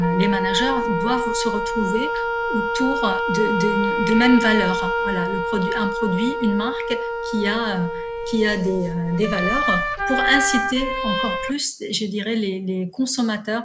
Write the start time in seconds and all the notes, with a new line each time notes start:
0.00 A#4
9.22 D5
9.97 G4
10.74 C5